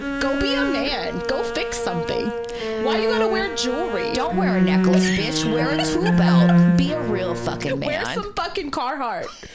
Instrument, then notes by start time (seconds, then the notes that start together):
cello
0.00 C#4
0.88 A#3
2.59 A3
3.44 A#3
4.31 F#3
5.17 D#3
6.00 F3
6.85 A#2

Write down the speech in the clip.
Go be a man. Go fix something. Why you gotta wear jewelry? Don't wear a necklace, bitch. Wear a tool belt. Be a real fucking man. wear some fucking Carhartt.